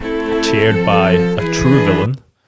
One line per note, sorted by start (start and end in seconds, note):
0.00 0.68 A3
0.00 1.37 C4
0.00 0.68 E4
0.00 1.38 A4
0.68 1.38 F3
0.68 1.36 A4
1.36 2.06 E3
1.36 1.70 E4
1.36 2.05 G#4
1.36 2.06 B4
1.70 2.05 D4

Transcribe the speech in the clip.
chaired by a true villain,